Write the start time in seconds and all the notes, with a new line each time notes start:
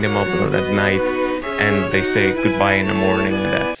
0.00 A#3 F#4 C#5 F#5
0.27 F#3
0.47 B3 B4 D#5
0.92 D#4 F#4 B4
1.40 C#4 G#4 C#5 E5
1.88 D#4 F#4 F#5
2.14 B4
2.33 E4 G#5
2.58 D#4
2.73 E4
2.80 A3 C#5 A5
3.29 B3 D5 G#5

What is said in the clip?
them up at night and they say goodbye in the morning and that's